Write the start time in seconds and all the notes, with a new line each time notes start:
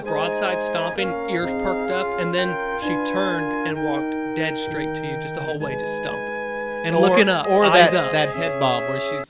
0.00 G#3 D#4 C5 G#5
0.95 A#3 C#4 A#4 F5
1.41 C4 D#4 G#4
1.87 C#4 F4
2.36 A#4 G5
2.81 D4 B4 G#5
3.28 A#4
3.72 D#4 G5
4.67 D#3
5.59 G#3 B4 G#5
7.41 G#4 C5 D#5
8.32 C#4 C#5 E5